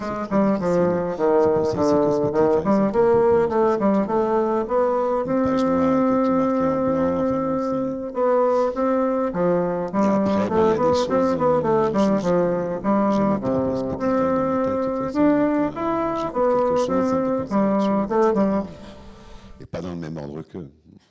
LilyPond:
\new Staff \with { instrumentName = "bassoon" } { \time 4/4 \tempo 4 = 103 gis8 g8 f4 dis4 d4 | dis8 g8 ais4 a8 g8 a4 | b4 c'2.~ | c'2 b4 c'4 |
f4 g4 a8 b8 c'8 b8 | a8 g8 f4 g4 c4 | c'2 d'4 e'4 | b4 c'4 g4 a8 g8 | }